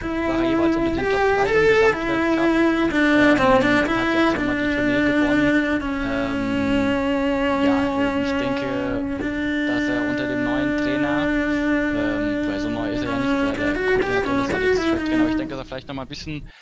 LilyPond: \new Staff \with { instrumentName = "cello" } { \time 4/4 \tempo 4 = 124 e'2 g'4 a'4 | e'2 d'4 c'8 d'8 | e'4 d'2. | cis'1~ |
cis'2. d'4~ | d'1~ | d'2. cis'4 | d'8 fis'8 g'8 cis'8 fis'8 e'8 dis'4 | }